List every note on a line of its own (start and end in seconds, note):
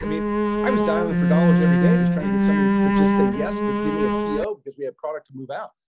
0.02 1.09 G#3
1.09 2.20 F3
2.22 3.32 G3
3.32 4.43 G#3